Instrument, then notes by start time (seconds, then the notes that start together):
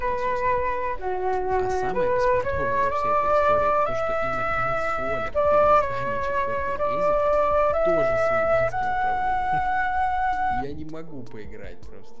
flute
0.00 B4
0.99 F#4
1.94 B4
2.43 C#5
2.90 D5
3.85 E5
5.34 D5
5.81 C#5
6.77 D5
7.73 E5
8.71 F#5